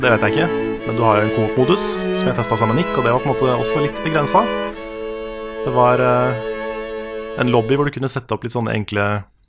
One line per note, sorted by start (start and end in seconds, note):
0.00 0.77 A2
0.00 0.79 C#4
0.00 0.78 E4
0.00 0.79 A4
0.77 1.56 A3
0.77 1.58 E4
0.77 2.38 A4
0.77 1.58 C#5
1.56 1.95 G#3
1.56 2.34 F#4
1.56 2.37 D#5
1.95 2.35 F#3
2.34 3.15 G#3
2.34 7.86 E4
2.34 3.16 B4
2.34 3.16 E5
3.16 3.95 A3
3.16 3.93 A4
3.16 3.92 C#5
3.92 4.73 G#3
3.92 4.72 B4
3.92 4.71 D5
4.73 7.88 A3
4.73 7.88 A4
4.73 7.88 C#5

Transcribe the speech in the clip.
det vet jeg ikke. Men du har jo en coop-modus, som jeg testa sammen med Nick, og det var på en måte også litt begrensa. Det var uh, en lobby hvor du kunne sette opp litt sånne enkle